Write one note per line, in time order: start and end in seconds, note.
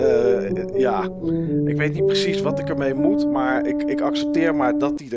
0.00 0.22 A3
0.22 0.47 G3
0.49 0.72 F#3
0.72 0.96 G3
0.96 1.21 F#3
1.22 1.45 E3
1.45 1.95 D3
1.97 2.47 G3
2.47 2.96 C#4
2.96 4.96 D4